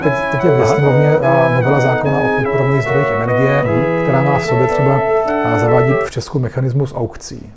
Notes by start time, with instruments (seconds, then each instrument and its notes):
0.00 tuba C#4, trombone E4, horn C#5, trumpet G#5
0.39 tuba A3, trumpet F#5
0.81 tuba B3, trombone D#4, horn B4
1.22 tuba E3, trombone E4, trumpet G#5
1.61 tuba B3, trombone D#4, trumpet F#5
1.84 horn A4
2.03 tuba C4, horn G#4, trumpet G#5
2.43 tuba C#4, trombone E4, trumpet E5
2.85 tuba A#3, trombone F#4, horn C#5
3.23 tuba B3, horn B4, trumpet D#5
3.64 tuba E3, trombone G#4, trumpet E5
4.43 tuba A3, trombone A4, horn C#5
4.68 tuba B3, horn D5
4.87 tuba C#4, horn E5
5.07 tuba A3
5.25 tuba D4, trumpet F#5
5.48 horn D5
5.67 tuba A3, trumpet E5
5.87 trombone G4, horn C#5